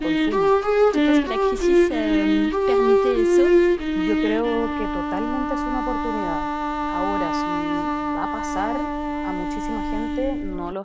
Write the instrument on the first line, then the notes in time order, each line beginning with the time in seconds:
viola
0.00 D#4
0.31 G4
0.63 G#4
0.93 D4
1.26 G4
1.60 F4
1.90 D#4
2.51 G4
3.14 F4
3.79 D#4
4.43 D4